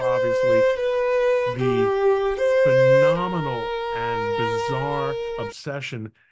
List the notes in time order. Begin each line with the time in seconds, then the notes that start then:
0.00 C5
0.76 B4
1.59 G4
2.37 C5
3.15 A#4